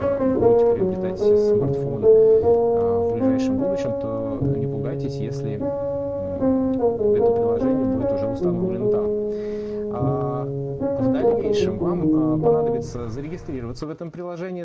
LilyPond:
\new Staff \with { instrumentName = "tuba" } { \time 4/4 \tempo 4 = 150 cis'8 c'8 ais4 fis4 gis4 | cis4 a4 ais2 | c'4 cis'2 cis4~ | cis2 cis'2 |
c'4 ais8 gis8 ais4 c'4 | cis'4 f8 fis8 gis2~ | gis4 cis2 cis'8 c'8 | ais8 gis8 fis8 f8 dis4 ais4 | }